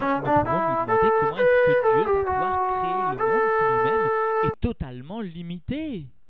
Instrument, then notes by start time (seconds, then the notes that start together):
trombone
0.00 C#4
0.26 D4
0.45 E4
0.87 A4
1.37 B4
1.82 A4
2.05 G4
2.25 F#4
3.18 A4